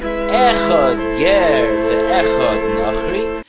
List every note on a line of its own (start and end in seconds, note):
0.00 0.98 G#3
0.00 3.43 E4
0.00 0.95 B4
0.00 0.97 E5
0.95 3.43 A3
0.95 3.41 A4
0.95 3.43 C5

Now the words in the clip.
echad ger ve'echad nachri.